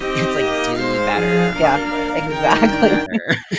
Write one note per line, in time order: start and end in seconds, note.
0.00 0.38 C4
0.00 1.53 D#4
0.00 0.76 G4
0.00 0.75 D#5
0.38 0.76 A#3
0.75 1.15 G#3
0.75 1.13 C5
0.75 2.29 F5
1.13 1.52 F3
1.13 1.52 G#4
1.52 2.29 A#3
1.52 2.30 D4
1.52 3.06 A#4
2.30 3.06 D#3
2.30 2.69 D#4
2.30 3.06 G5
2.70 3.06 D4